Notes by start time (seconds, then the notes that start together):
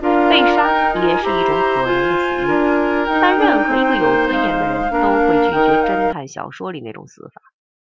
0.00 D4 F4 A#4 F5
0.62 D#4 G5
0.93 F4 G#5
1.21 E4 G4 C5 A#5
1.84 F4 G#5
2.47 D4 A#4
3.05 D#4 G5
3.37 D4
3.66 C4 C5
3.98 A#3
4.30 G#3 F5
4.89 A#3 D4 A#4
5.52 D#3 D#4 G5
5.82 F5